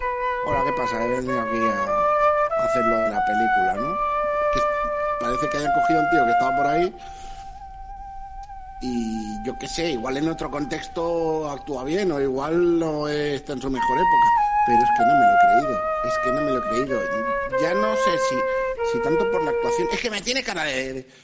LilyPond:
\new Staff \with { instrumentName = "flute" } { \time 4/4 \tempo 4 = 96 b'2 cis''4 d''4 | e''4 fis''4 d''2~ | d''4 f''2 g''4~ | g''1~ |
g''1~ | g''2 ais''4 gis''4 | f''4 dis''2 cis''4 | c''2 ais'2 | }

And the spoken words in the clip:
hola, ¿qué pasa? He venido aquí a, a hacer lo de la película, ¿no? Que parece que hayan cogido un tío que estaba por ahí y yo qué sé, igual en otro contexto actúa bien o igual no está en su mejor época, pero es que no me lo he creído, es que no me lo he creído. Ya no sé si si tanto por la actuación, es que me tiene cara de,